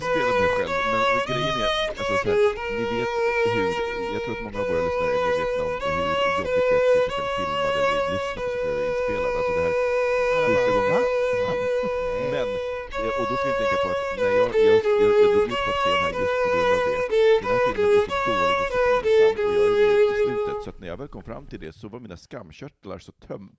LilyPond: \new Staff \with { instrumentName = "violin" } { \time 4/4 \tempo 4 = 93 b'4 cis''4 dis''4 cis''8 gis'8 | ais'2. b'4~ | b'4 cis''4 b'4 cis''4~ | cis''4 b'2.~ |
b'1 | cis''2 b'8 a'8 gis'4 | cis''4 b'4. a'8 b'8 gis'8 | cis''4 b'8 a'8 gis'2 | }